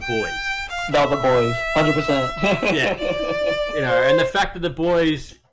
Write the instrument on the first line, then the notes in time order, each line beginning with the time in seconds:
violin
0.00 G5
0.69 F5
0.91 E5
2.98 D5
3.87 C5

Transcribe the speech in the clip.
Boys. No, the boys, hundred percent. Yeah. You know, and the fact that The Boys